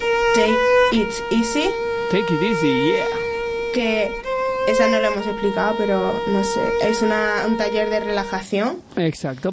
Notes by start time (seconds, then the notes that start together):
0.00 A#4
0.46 B4
0.95 A#4
4.23 C5
5.17 A#4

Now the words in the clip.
Take It Easy, Take it easy, yeah. que esa no lo hemos explicado, pero no sé, es una, un taller de relajación, Exacto,